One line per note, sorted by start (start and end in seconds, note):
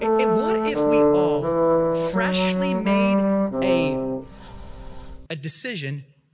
0.00 0.71 A3
0.73 1.40 D3
1.40 2.10 E3
2.12 2.82 F#3
2.83 3.50 G3
3.50 4.20 C3